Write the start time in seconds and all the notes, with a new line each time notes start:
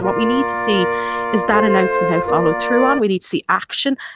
0.00 A#3 F4 A#4 D5
1.49 A3 C5
2.24 A#3 A#4 D5